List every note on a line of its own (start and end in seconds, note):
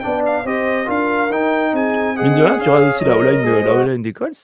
0.00 0.44 B3
0.00 0.44 D4
0.00 0.44 D5
0.00 0.21 G5
0.26 0.46 F5
0.44 0.87 C4
0.44 0.85 G4
0.44 0.85 C5
0.44 0.89 D#5
0.85 1.29 D4
0.85 1.28 F4
0.85 1.71 A#4
0.85 1.31 F5
1.29 1.72 D#4
1.29 2.15 D#4
1.29 1.74 G5
1.72 2.58 C4
1.72 2.15 G#4
1.72 2.16 G#5
2.15 3.01 G#4
2.15 2.59 D#5
2.15 2.59 F#5
2.58 3.01 C#4
2.58 3.44 C#5
2.58 2.99 F5
2.99 3.42 F#3
2.99 3.44 A#4
2.99 3.85 D#5
3.42 3.85 G#3
3.42 3.65 G#4
3.42 3.86 C5
3.66 3.86 F#4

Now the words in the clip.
Mine de rien, tu regardes aussi la O-line la O-line des Colts.